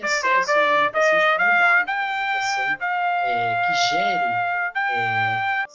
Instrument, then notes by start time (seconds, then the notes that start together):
trumpet
0.02 D5
0.22 C5
0.47 D5
0.93 D#5
1.38 F5
1.87 G5
2.80 F5
4.74 G5